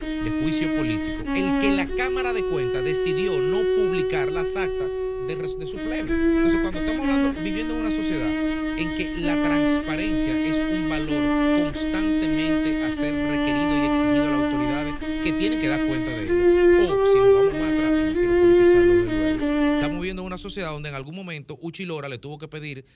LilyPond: \new Staff \with { instrumentName = "viola" } { \time 4/4 \tempo 4 = 96 dis'2 cis'4 fis'4~ | fis'1~ | fis'4~ fis'16 dis'8 e'4 dis'8 cis'8 dis'16~ | dis'2~ dis'8. d'4 dis'16~ |
dis'4.~ dis'16 d'4 dis'4~ dis'16~ | dis'8. d'2.~ d'16 | dis'2 f'4 g'4 | dis'4 f'4. dis'8 d'4 | }